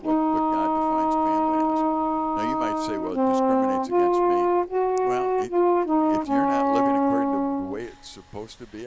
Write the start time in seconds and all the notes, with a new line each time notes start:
0.00 D#4
3.11 C4
3.86 F4
4.66 F#4
5.47 F4
5.85 D#4
6.23 C#4